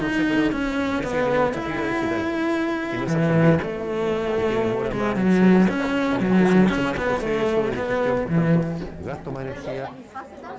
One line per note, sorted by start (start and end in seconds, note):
0.00 0.52 D#4
0.52 1.03 C#4
1.03 1.53 B3
1.53 3.07 E4
3.07 3.58 E3
3.62 4.91 A3
4.92 5.15 G#3
5.15 5.67 F#3
5.68 6.20 C#4
6.20 6.69 F#3
6.69 6.95 C#4
6.96 7.20 B3
7.20 7.72 A3
7.75 8.27 B3
8.28 8.80 E3